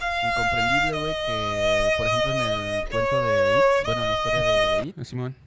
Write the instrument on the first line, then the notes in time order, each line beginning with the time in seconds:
violin
0.00 F5
0.92 D#5
2.91 C#5
3.84 D#5